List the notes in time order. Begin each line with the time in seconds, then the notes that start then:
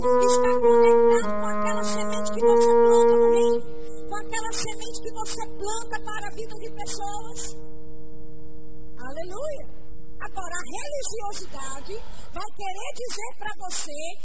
0.00 B3
0.60 A#3
1.21 G#3
2.39 A#3
3.58 D#3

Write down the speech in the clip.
está conectado com aquela semente que você planta no reino? Com aquela semente que você planta para a vida de pessoas. Aleluia. Agora, a religiosidade vai querer dizer para você